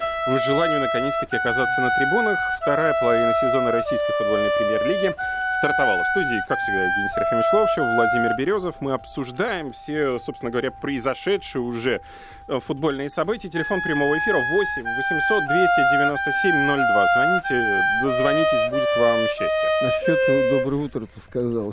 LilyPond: \new Staff \with { instrumentName = "clarinet" } { \time 4/4 \tempo 4 = 93 e''2 fis''2 | e''2 d''2 | fis''2 g''4 e''4 | f''4 g''2.~ |
g''1~ | g''4 gis''2 g''4 | f''4 g''4 f''4 g''4 | dis''4 d''4 dis''4 c''4 | }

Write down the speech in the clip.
в желанию наконец-таки оказаться на трибунах. Вторая половина сезона российской футбольной премьер-лиги стартовала. В студии, как всегда, Евгений Серафимович Ловчев, Владимир Березов. Мы обсуждаем все, собственно говоря, произошедшие уже э, футбольные события. Телефон прямого эфира 8 800 297 02. Звоните, дозвонитесь, будет вам счастье. А что ты доброе утро ты сказал?